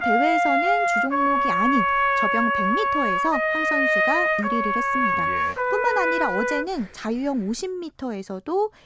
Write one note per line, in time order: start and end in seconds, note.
0.00 1.10 F5
1.10 3.31 C#5
3.31 4.42 D#5
4.43 5.54 C#5
5.56 6.67 B4